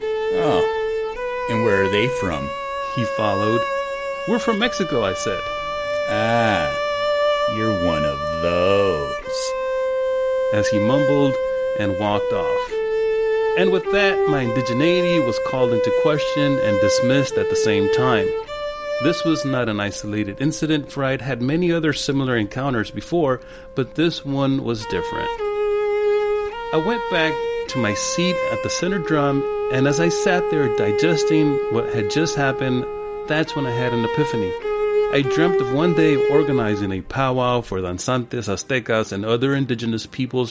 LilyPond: \new Staff \with { instrumentName = "violin" } { \time 4/4 \tempo 4 = 52 a'4 b'4 cis''2 | d''1 | c''2~ c''8 b'8 a'4 | g'8 c''4 b'8 c''4 a'4 |
d''4 c''2.~ | c''4. ais'8 gis'4 ais'4 | c''4 gis'2.~ | gis'4 ais'4 gis'8 g'8 gis'4 | }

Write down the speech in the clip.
Oh, and where are they from? He followed. We're from Mexico, I said. Ah, you're one of those. As he mumbled and walked off. And with that, my indigeneity was called into question and dismissed at the same time. This was not an isolated incident, for I had had many other similar encounters before, but this one was different. I went back to my seat at the center drum, and as I sat there digesting what had just happened, that's when I had an epiphany. I dreamt of one day organizing a powwow for danzantes, Aztecas, and other indigenous peoples